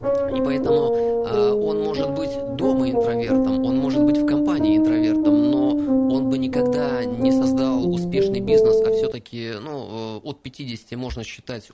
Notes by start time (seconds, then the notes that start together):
0.02 C#4
0.31 C4
0.65 A#3
1.30 G#3
1.95 C#4
2.61 C4
2.93 A#3
3.28 C4
3.93 D4
4.59 D#4
5.22 D4
5.86 C4
6.52 B3
7.19 C4
7.81 F3
8.13 G3
8.47 A3